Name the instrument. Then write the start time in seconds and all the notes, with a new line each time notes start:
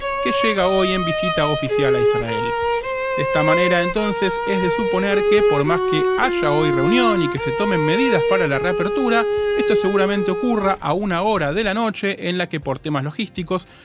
violin
0.00 C#5
0.56 D#5
1.68 G#4
2.25 A#4
2.81 C5
3.95 A#4
5.08 G#4
5.65 F#4
6.23 F4
7.36 A#4
8.50 G#4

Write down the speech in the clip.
que llega hoy en visita oficial a Israel. De esta manera entonces es de suponer que por más que haya hoy reunión y que se tomen medidas para la reapertura, esto seguramente ocurra a una hora de la noche en la que por temas logísticos